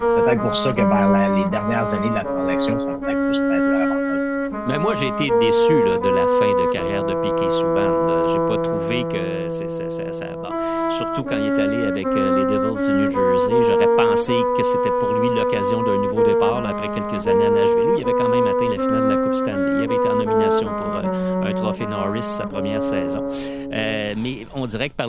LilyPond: \new Staff \with { instrumentName = "bassoon" } { \time 4/4 \tempo 4 = 80 ais8 gis8 g4 gis4 cis4 | cis'2 gis4 ais4 | b4 e2.~ | e2 e'4 cis'4 |
c'4 cis'8 b8 ais4 b4~ | b4. ais8 gis4 ais4 | b4 c'4 cis'8 b8 a8 gis8 | fis4 gis4 cis2 | }